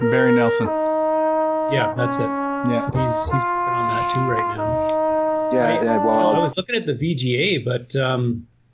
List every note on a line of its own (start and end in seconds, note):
0.00 0.65 A#4
0.65 1.95 D#4
1.95 2.93 C#4
2.95 3.27 D#4
3.30 4.56 F4
4.56 5.85 D#4
5.85 6.51 D4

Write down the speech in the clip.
Barry Nelson. Yeah, that's it. Yeah, he's he's working on that too right now. Yeah, I, yeah, well, I was looking at the VGA, but um,